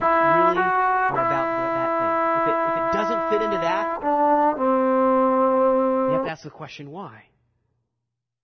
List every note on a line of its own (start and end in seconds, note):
0.01 0.56 E4
0.56 1.13 F#4
1.15 4.01 E4
4.01 4.56 D4
4.56 6.28 C4